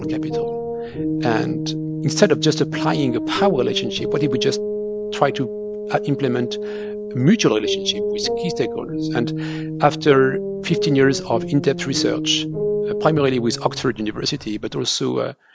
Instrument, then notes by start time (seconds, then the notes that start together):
tuba
0.00 D#3
0.30 A#3
0.95 D#3
2.72 D#4
3.36 G3
3.97 G#3
7.62 G3
7.92 G#3
8.24 A#3
8.85 D#3
10.06 G3
10.69 G#3
11.00 F#3
11.32 F3
11.91 D#3
12.53 G#3
13.15 C#3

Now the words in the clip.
capital. And instead of just applying a power relationship, what if we just try to uh, implement mutual relationship with key stakeholders? And after 15 years of in-depth research, uh, primarily with Oxford University, but also uh,